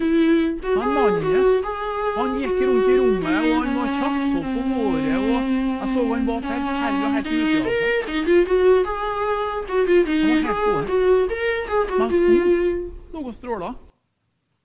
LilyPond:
\new Staff \with { instrumentName = "viola" } { \time 4/4 \tempo 4 = 149 e'4. fis'8 gis'4 fis'4 | gis'2 fis'2 | dis'4 cis'2 c'4~ | c'1 |
cis'2 dis'4 ais'4 | dis'8 f'8 fis'4 gis'2 | fis'8 f'8 dis'4 gis'4 fis'4 | ais'4 gis'8 fis'8 f'2 | }